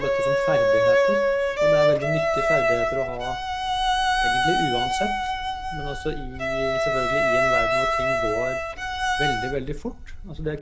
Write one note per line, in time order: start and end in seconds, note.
0.00 1.56 C#5
1.56 1.96 D5
2.01 3.19 E5
3.19 6.39 F#5
6.39 8.76 E5
8.76 9.56 F#5